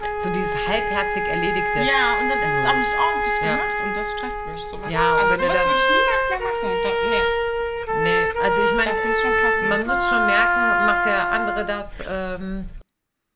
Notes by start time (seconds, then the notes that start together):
0.00 G#4
4.93 A#4
5.37 C5
6.39 A#4
7.86 A4
8.34 A#4
8.86 A4
9.85 F4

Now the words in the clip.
So dieses halbherzig Erledigte. ja, und dann ist es auch nicht ordentlich Ja. gemacht und das stresst mich. Sowas, Ja, also sowas würde ich niemals mehr machen. Da, nee, Nee, also ich meine, das muss schon passen. man muss schon merken, macht der andere das ähm,